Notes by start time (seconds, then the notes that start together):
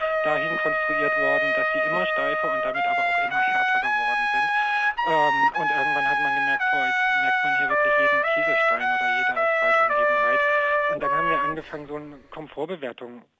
0.00 D#5
2.74 F5
3.30 F#5
3.83 G#5
4.96 A#5
5.53 G#5
6.59 F#5
7.69 D5
8.23 E5
8.79 F#5
9.35 E5
9.89 D5
11.01 C#5